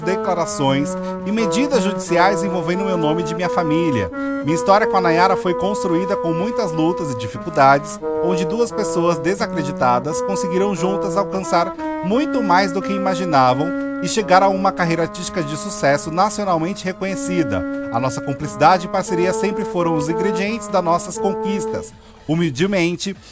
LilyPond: \new Staff \with { instrumentName = "bassoon" } { \time 4/4 \tempo 4 = 88 a8 gis8 fis4 e8 fis8 e4 | a4 b4 cis'8 b8 ais4 | b2~ b8. gis4 dis16~ | dis8. e4 fis4 b4 e16~ |
e8. e'8 dis'8 cis'4 c'4 cis'16~ | cis'8. cis4 gis2~ gis16~ | gis4 cis'2 gis4 | a4 b8 a8 gis4 a4 | }